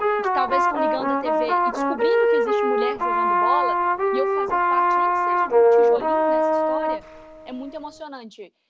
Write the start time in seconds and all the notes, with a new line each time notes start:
0.00 G#4
0.24 F#4
0.49 F4
0.75 D#4
1.01 C#4
1.24 D#4
1.48 F4
1.74 C#4
1.98 A#4
2.46 G#4
3.00 F4
3.98 G4
4.50 F4
5.50 A#3
6.00 D#4